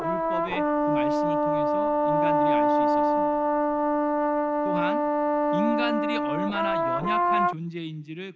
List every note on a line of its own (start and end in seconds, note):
0.00 0.50 E4
0.54 6.52 D4
6.52 7.02 E4
7.03 7.53 F4